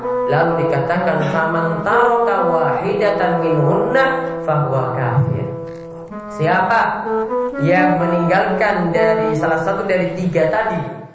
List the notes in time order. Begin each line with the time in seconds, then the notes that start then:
0.00 B3
0.47 E3
0.94 F#3
1.40 G#3
1.88 A#3
2.35 B3
2.79 E3
6.10 G#3
7.03 A3
7.26 B3
7.51 C#4
7.74 D4
7.97 E4
8.45 F#3
8.64 G#3
8.92 A3
9.36 E3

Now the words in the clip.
lalu dikatakan faman taraka wahidatan minhunna fahuwa kafir. Siapa yang meninggalkan dari salah satu dari tiga tadi